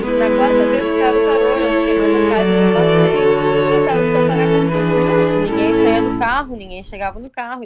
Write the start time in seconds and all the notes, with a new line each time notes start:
0.00 G#3 B3 E4 B4
0.78 A3 C#5
1.55 E4 A4
1.98 G#3
2.35 F#3 F#4 D5
2.75 E3
3.12 D3 C#5
3.90 E3 B3 B4
4.29 C#4 A4
4.68 D4 G#4 B4
5.45 A2 C#4 E4 A4